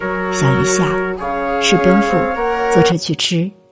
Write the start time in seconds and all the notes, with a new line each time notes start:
0.00 F#3 F#4 A#4 C#5
1.17 C#3 G#4 C#5 F5
1.75 C#4
2.08 C4
2.35 A#3 A#4 F#5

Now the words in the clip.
想一下，是奔赴。坐车去吃，